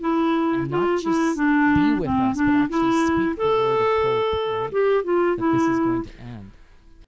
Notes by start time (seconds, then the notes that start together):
0.00 E4
0.69 F4
1.02 E4
1.35 D4
2.02 C4
2.35 D4
2.68 E4
3.36 A4
4.71 G4
5.04 F4
5.37 E4